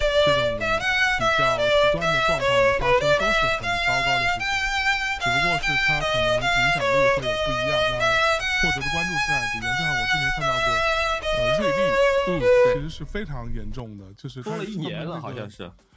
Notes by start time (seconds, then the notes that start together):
0.00 D5
0.60 E5
0.79 F#5
1.19 E5
1.58 D5
2.01 E5
2.39 C#5
2.81 B4
3.00 D5
3.19 E5
3.63 F5
4.39 G5
5.20 F5
5.62 G5
6.00 D#5
6.41 F5
6.79 C#5
7.22 D#5
7.99 E5
8.39 F#5
8.80 G#5
9.61 F#5
10.40 E5
11.22 D#5
11.61 C#5
12.40 B4